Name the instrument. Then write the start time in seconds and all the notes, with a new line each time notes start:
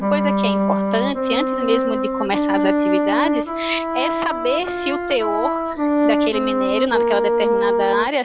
bassoon
0.00 G3
1.13 C4
2.31 D4
3.46 E4
4.62 F4
5.19 E4
5.76 D4
6.31 C4
6.90 A#3